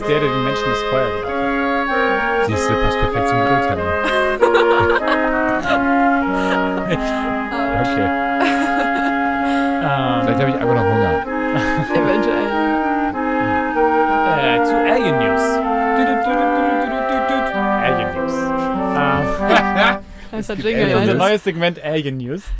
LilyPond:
<<
  \new Staff \with { instrumentName = "flute" } { \time 4/4 \tempo 4 = 96 dis''2 f''4 g''4 | gis''4 f''4 dis''4 cis''4 | dis''4 f''4 dis''2 | f''1~ |
f''4 g''4 gis''2 | g''4 gis''4 g''4 f''4 | e''4 f''2 e''4 | d''4 c''4 d''2 | }
  \new Staff \with { instrumentName = "oboe" } { \time 4/4 c''2 cis''2 | dis''4 cis''4 c''4 ais'4 | gis'8 fis'8 f'4 ais'4 gis'4~ | gis'1~ |
gis'4 ais'4 gis'4 ais'4~ | ais'4 gis'4 ais'4. gis'8 | g'4 a'4 g'2~ | g'2 a'4 g'4 | }
  \new Staff \with { instrumentName = "clarinet" } { \time 4/4 gis'2. ais'4 | gis'2~ gis'8 fis'8 f'4 | dis'4 cis'2 c'4 | cis'1~ |
cis'2 dis'4 f'4 | dis'8 d'8 dis'2 d'4 | c'2 d'4 c'4 | b4 c'2 b4 | }
  \new Staff \with { instrumentName = "bassoon" } { \time 4/4 gis2 cis'4 c'8 ais8 | c'4 cis'4 gis4 ais4 | c'4 cis'4 fis4 gis4 | cis2. cis'4 |
c'4 ais4 c'4 d'4 | dis'4 c'4 ais8 gis8 ais4~ | ais4 a4 b4 c'4 | g8 f8 e4 fis4 g4 | }
>>